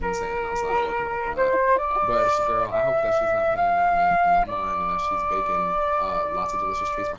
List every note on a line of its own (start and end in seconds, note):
0.01 1.36 A#4
1.36 1.77 C5
1.77 2.67 D5
2.70 3.56 E5
3.56 4.45 F5
4.47 7.15 D5